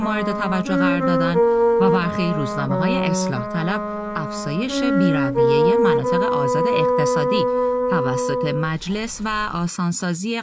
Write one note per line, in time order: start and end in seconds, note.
0.00 0.64 G#3
0.64 0.98 C#4
0.98 1.31 C4
1.33 1.99 A#3
2.01 2.68 G#3
2.68 3.33 F#3
3.33 4.66 G#3
4.66 5.33 C#4
5.34 6.01 A#3
6.01 8.67 B3